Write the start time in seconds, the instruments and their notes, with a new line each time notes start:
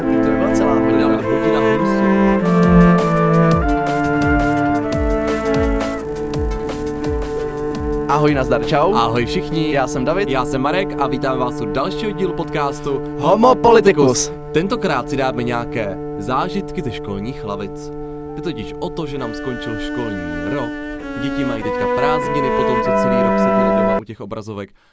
0.00 cello A2, saxophone C4, flute E4 A4
1.22 cello A3, saxophone E4, flute A4 C5
1.79 cello G3
2.40 cello F3, saxophone A3, flute D5
3.01 cello E3
3.60 cello D3, saxophone D4, flute F5
4.82 cello A3, flute E5
5.41 saxophone C#4
6.00 cello D3, saxophone D4, flute F#5
19.19 cello D4
21.02 cello C#4
21.59 cello B3, flute B4
22.24 cello A3
22.83 cello G3, flute E5